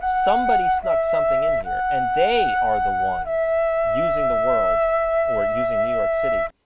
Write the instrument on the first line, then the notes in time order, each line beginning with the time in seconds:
flute
0.00 F#5
0.82 E5
1.63 F#5
3.25 E5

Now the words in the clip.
Somebody snuck something in here, and they are the ones using the world or using New York City